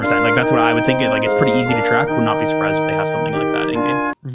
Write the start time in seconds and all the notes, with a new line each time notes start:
0.00 D4 F4 A#4 F5
0.41 D#4 G5
0.83 C4 C5
1.24 G#3 F5
1.66 A#3 D4 A#4
2.06 D#3 D#4 G5
3.32 D#4 G4
3.73 D4 F4 G#5